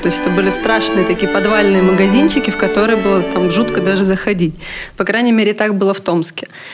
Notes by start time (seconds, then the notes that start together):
0.00 B3 D4 B4 G5
0.56 A3 E4 C#5
1.14 D4 A4 F#5
1.73 G3 B4 E5
2.01 F#5
2.16 G5
2.28 A3 A4 F#5
2.88 C#4 E5
3.19 D5
3.46 D3 F#4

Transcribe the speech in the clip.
То есть это были страшные такие подвальные магазинчики, в которые было там жутко даже заходить. По крайней мере, так было в Томске.